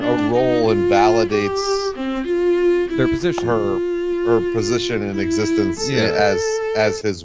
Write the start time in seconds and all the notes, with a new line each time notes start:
0.00 D4
0.34 D#4
0.65 F4
1.30 G4
1.95 C4
2.24 F4
2.89 E4
3.21 F4
5.13 E4
5.76 A4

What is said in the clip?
a role and validates their position. her her position in existence Yeah. as as his